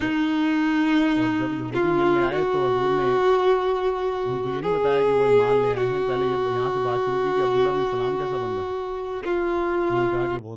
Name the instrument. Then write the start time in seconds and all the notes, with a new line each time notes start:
violin
0.00 D#4
1.74 F4
2.31 F#4
4.62 G#4
5.76 F#4
9.25 F4